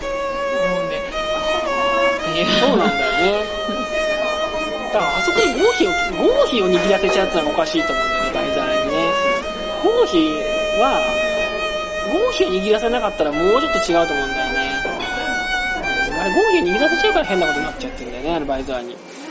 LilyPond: \new Staff \with { instrumentName = "violin" } { \time 4/4 \tempo 4 = 108 cis''2 dis''4 cis''4 | dis''4 f''4 dis''2~ | dis''4 f''4 fis''8 f''8 dis''4~ | dis''2 e''4 dis''4 |
cis''4 dis''2.~ | dis''1 | e''4 g''2 fis''4~ | fis''8 g''8 a''4 g''4 fis''4 | }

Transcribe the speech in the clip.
思うんで、っていう。そうなんだよね。だからあそこに合否を、合否を握らせちゃうってのがおかしいと思うんだよね、バイザーにね。合否は、合否を握らせなかったらもうちょっと違うと思うんだよね。あれ合否を握らせちゃうから変なことになっちゃってるんだよね、あのバイザーに。